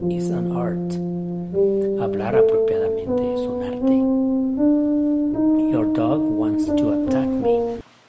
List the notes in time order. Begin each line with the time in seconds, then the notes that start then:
0.00 F3
1.52 G3
2.30 A3
3.06 B3
3.81 C4
4.57 D4
5.34 D#4
6.67 D4
7.06 C4
7.42 A#3